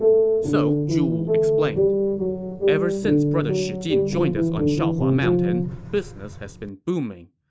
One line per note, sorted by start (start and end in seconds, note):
0.00 0.43 A3
0.44 0.88 D3
0.88 1.27 E3
1.27 1.70 A3
1.75 2.18 G3
2.18 2.60 F#3
2.60 3.04 G3
3.04 3.47 D3
3.47 3.89 F#3
3.89 4.11 G3
4.14 4.34 F3
4.34 4.56 E3
4.57 4.77 D3
4.77 4.98 E3
4.99 5.21 C3
5.22 5.65 F3